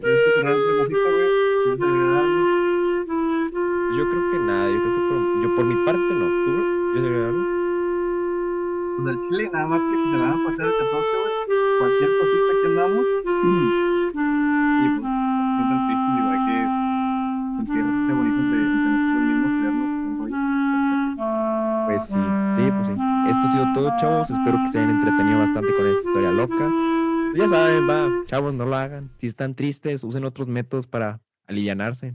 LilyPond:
\new Staff \with { instrumentName = "clarinet" } { \time 4/4 \tempo 4 = 68 ais'8 gis'8 g'4 f'4. e'8 | f'1~ | f'2. e'4 | a'4 g'2 f'4 |
d'4 c'2. | d'2. cis'4 | a4 g4 c'4 ais8 c'8 | d'4 g'8 f'8 e'4 f'4 | }